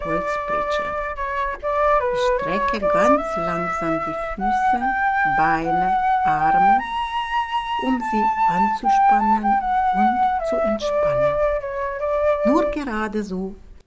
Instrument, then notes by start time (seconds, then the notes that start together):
flute
0.00 D5
1.16 C#5
1.62 D5
2.00 B4
2.38 C#5
2.81 D5
3.17 E5
4.38 F#5
4.79 G5
5.63 F#5
6.39 G5
6.78 A#5
7.99 A5
8.83 G5
9.19 A5
9.42 G5
9.60 F#5
10.39 E5
10.80 D5
11.60 C#5
11.99 D5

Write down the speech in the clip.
Holzpritsche. Ich strecke ganz langsam die Füße, Beine, Arme um sie anzuspannen und zu entspannen. Nur gerade so,